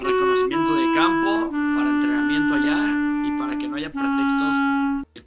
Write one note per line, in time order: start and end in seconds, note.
0.01 0.49 F#4
0.49 1.49 E4
1.49 3.89 D4
3.93 5.04 C#4